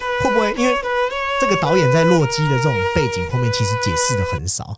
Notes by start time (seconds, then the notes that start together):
0.00 B4
0.56 C#5
0.82 B4
1.09 C#5
1.65 B4
2.19 A#4
3.30 B4